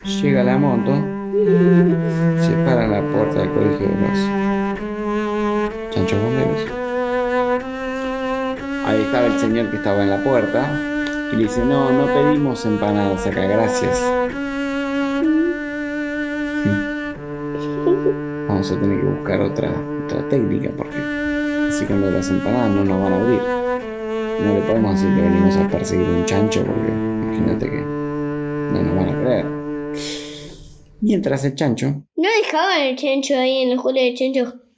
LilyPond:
\new Staff \with { instrumentName = "cello" } { \time 4/4 \tempo 4 = 63 g4. f8 e4 d4 | g4 gis4 a4 b4 | c'4 cis'4 d'2 | b4 ais4 b4 cis'4 |
d'2 d2~ | d2 d'4 cis'4 | b4 a4 g4 a4 | a,4 d2. | }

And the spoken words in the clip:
llega la moto, se para en la puerta del colegio de los chanchos bomberos. Ahí estaba el señor que estaba en la puerta y le dice, no, no pedimos empanadas acá, gracias. Vamos a tener que buscar otra, otra técnica porque así con lo de las empanadas no nos van a abrir. No le podemos decir que venimos a perseguir un chancho porque imagínate que no nos van a creer. Mientras el chancho, ¿No dejaban el chancho ahí en la escuela de chanchos